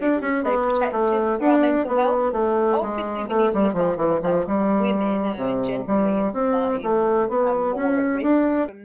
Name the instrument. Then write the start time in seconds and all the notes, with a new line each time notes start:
bassoon
0.00 D4
0.21 C#4
0.43 B3
0.92 A3
1.40 D4
1.87 B3
2.32 A3
2.82 G#3
3.28 A3
3.53 G3
3.73 F3
3.96 E3
4.22 F3
4.46 G3
5.36 C3
5.87 G3
6.33 C4
6.83 A3
7.28 B3
7.75 C#4
8.22 D4